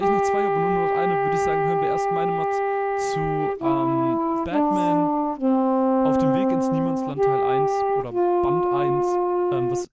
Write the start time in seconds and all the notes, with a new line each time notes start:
0.00 G4
3.57 E4
4.48 D4
5.36 C4
7.14 G4
8.08 F4